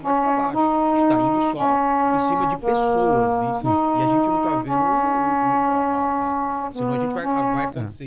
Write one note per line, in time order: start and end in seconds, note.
0.00 0.52 C#4
0.52 1.54 D#4
1.54 2.57 C#4
2.59 3.61 A#3
3.61 4.63 D#4
4.63 6.70 C#4
6.71 7.19 B3
7.19 7.71 C#4